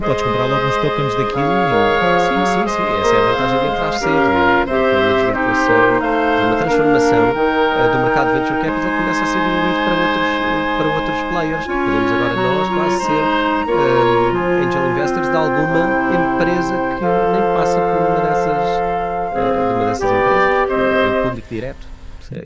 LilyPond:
<<
  \new Staff \with { instrumentName = "flute" } { \time 4/4 \tempo 4 = 90 dis''2 f''2 | dis''4 f''2 e''4 | c''4 f''2 g''4~ | g''4 gis''2.~ |
gis''2~ gis''8 ais''4.~ | ais''4. gis''4 g''4.~ | g''4. f''2~ f''8~ | f''2 g''4 dis''4 | }
  \new Staff \with { instrumentName = "oboe" } { \time 4/4 c''2 cis''2 | c''2 ais'4 c''4 | g'4 c''4 ais'2~ | ais'4 c''2.~ |
c''4. cis''2 c''8~ | c''8 cis''4 c''2~ c''8~ | c''1~ | c''2 d''4 c''4 | }
  \new Staff \with { instrumentName = "clarinet" } { \time 4/4 gis'1~ | gis'2 g'8 f'8 g'4 | dis'2 d'4 dis'4~ | dis'1~ |
dis'4. f'4 fis'8 f'8 dis'8~ | dis'8 f'2. e'8~ | e'4. a'2~ a'8~ | a'4 gis'4 g'2 | }
  \new Staff \with { instrumentName = "bassoon" } { \time 4/4 gis2 cis8 dis8 f8 fis8 | gis8 ais8 c'8 gis8 cis'4 c'4~ | c'8 ais8 a4 ais4 dis4~ | dis4 gis2.~ |
gis4. cis'4 fis4 gis8~ | gis8 ais4 f4 c'4 c8~ | c4. f2~ f8~ | f4 c'4 b4 c'4 | }
>>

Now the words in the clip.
podes comprar logo uns tokens daquilo e Sim, sim, sim. Essa é a vantagem de entrar cedo, não é? Foi uma desvirtuação, foi uma transformação eh, do mercado de venture capital que começa a ser diluído para outros, eh, para outros players. Podemos agora nós quase ser um, angel investors de alguma empresa que nem passa por uma dessas, eh, de uma dessas empresas. É o público direto. Eh,